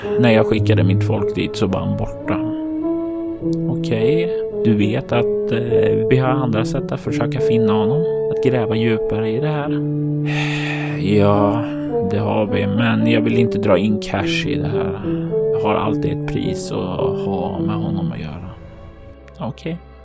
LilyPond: \new Staff \with { instrumentName = "tuba" } { \time 4/4 \tempo 4 = 106 gis4 gis,4 gis4 cis'4 | dis'4 e'4 e4 a4 | gis8 fis8 gis4 a4 d8 e8 | fis8 d8 a2.~ |
a4 d2. | d'4 ais4 b8 cis'8 d'8 g8~ | g8 fis8 e8 d8 g8 e8 a4 | d4 fis4 g4 e4 | }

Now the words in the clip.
när jag skickade mitt folk dit så var han borta. Okej, du vet att eh, vi har andra sätt att försöka finna honom, att gräva djupare i det här. Ja, det har vi, men jag vill inte dra in cash i det här. Jag har alltid ett pris att ha med honom att göra. Okej,